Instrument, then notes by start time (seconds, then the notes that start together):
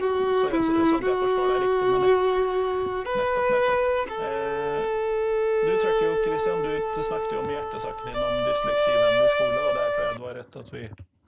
violin
0.00 F#4
0.51 E4
1.02 F#4
3.05 B4
4.09 A4
8.13 D5